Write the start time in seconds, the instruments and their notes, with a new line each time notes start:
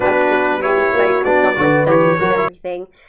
0.00 tuba B3, trombone D4, horn F#4, trumpet B4
0.61 trombone E4, horn G4, trumpet C#5
0.93 tuba A#3, horn F#4
1.23 tuba B3, trombone D4, trumpet D5
1.55 tuba D3, trombone F#4, horn B4
1.87 tuba E3, trombone G4, trumpet C#5
2.19 tuba F#3, trombone F#4, horn A#4
2.37 trombone E4